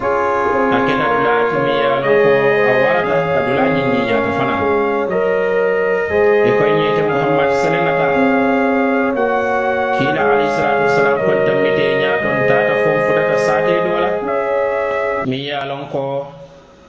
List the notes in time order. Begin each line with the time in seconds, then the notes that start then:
0.00 C#4 F4 G#4 C#5
0.52 C4
0.99 A#3 A#4
1.52 C#5
2.02 G#3 G#4 D#5
2.54 C5
3.03 C#4 C#5 F5
3.57 C4
4.06 A#3 C#4
4.58 G#3
5.07 F#3 A#4 D#5
6.09 G#3 G#4 C5
7.08 C#4 C#5 F5
8.14 C4
9.14 A#3 F#4 F#5
10.16 G#3 G#4 F5
11.15 F#3 A#4 D#5
12.19 G#3 G#4 C5
14.21 C#4 C#5 E5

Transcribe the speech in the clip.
A keta dulaa timi ye lon ko a warata a dulaa ñiŋ ñiiñaata fana. E koye ñeyte muhammad seleŋata kiila alayhisalatu wasalam kon tammite ñaton tata fon futata sate ɗo la min ye lon ko